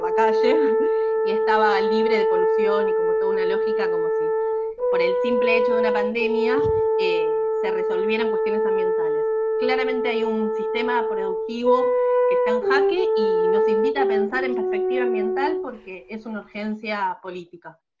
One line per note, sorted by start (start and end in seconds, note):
0.00 4.77 A4
4.78 6.14 B4
6.18 11.62 A4
11.62 12.62 B4
12.62 12.95 G4
12.95 13.95 A4
13.95 14.29 G4
14.32 15.68 F#4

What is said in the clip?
la calle, y estaba libre de polución y como toda una lógica como si por el simple hecho de una pandemia, eh, se resolvieran cuestiones ambientales. Claramente hay un sistema productivo que está en jaque y nos invita a pensar en perspectiva ambiental porque es una urgencia política.